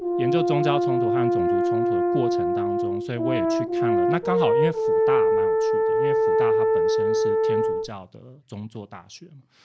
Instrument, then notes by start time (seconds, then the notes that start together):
horn
0.00 F4
3.15 E4
3.67 F4
4.22 A#4
4.73 A4